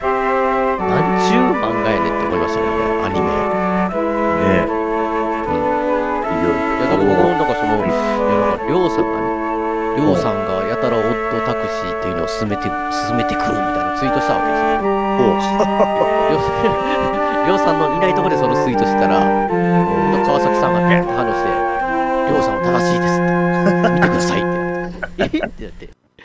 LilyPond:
<<
  \new Staff \with { instrumentName = "flute" } { \time 4/4 \tempo 4 = 77 e''4 d''2 cis''4 | d''4 e''4 cis''4 b'4 | e''4 fis''4 e''8 d''8 cis''4~ | cis''4 e''2. |
fis''2 g''4 ais''4~ | ais''2 a''2 | g''4 a''2 g''4~ | g''4 gis''2. | }
  \new Staff \with { instrumentName = "flute" } { \time 4/4 c''4 a'4 b'4 a'4~ | a'4 b'4 a'4. gis'8 | a'2 b'4 a'4~ | a'4 cis''2. |
d''1 | dis''4 d''2~ d''8 c''8 | ais'4 a'8 ais'8 c''4 cis''4 | c''1 | }
  \new Staff \with { instrumentName = "saxophone" } { \time 4/4 g'4 fis'4 e'2 | fis'4 e'2 d'4 | e'4 d'4 b4 e'4~ | e'4 a'2.~ |
a'2 d'4 g'4~ | g'2. fis'4 | d'4 f'2. | e'4 f'2. | }
  \new Staff \with { instrumentName = "cello" } { \time 4/4 c'4 fis4 gis4 a4 | gis8 fis8 gis4 a4 b4 | cis'4 d'4 gis4 a4~ | a1 |
d'2 ais8 a8 g4~ | g8 a8 ais8 c'8 d'4 d4 | g4 f8 g8 gis8 f8 ais4 | c'4 f2. | }
>>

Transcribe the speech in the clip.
なんちゅう漫画やねんって思いましたね、あれ、アニメ。ねえ。うん。いよいよ。いや、だから僕もなんかその、いや、なんか、りょうさんがね、りょうさんがやたらオッドタクシーっていうのを進めて、進めてくるみたいなツイートしたわけですよ、僕。ほりょう、りょうさんのいないところでそのツイートしてたら、う。本当は川崎さんがペンって反応して、りょうさんは正しいですって。見てくださいって言って。え？ってなって。